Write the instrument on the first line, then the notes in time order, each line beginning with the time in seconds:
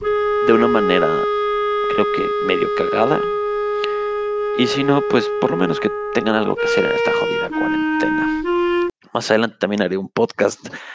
clarinet
0.01 G#4
6.55 A#4
7.50 D#4
8.43 F4